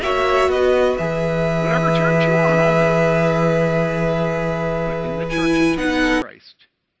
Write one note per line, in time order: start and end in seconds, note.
0.00 0.48 A#3
0.00 0.98 F#4
0.00 0.51 C#5
0.00 0.50 E5
0.48 0.96 B3
0.48 6.00 B4
0.48 0.97 D#5
0.97 5.76 E3
0.97 5.31 G#4
0.97 5.29 E5
5.29 5.77 E4
5.29 5.76 G#5
5.76 6.22 B3
5.76 6.22 D#4
5.76 6.22 F#5
6.00 6.22 A4